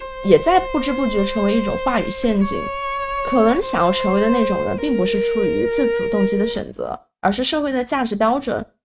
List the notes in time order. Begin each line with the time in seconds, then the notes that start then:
0.00 C5
2.40 C#5
3.61 C5
4.78 A#4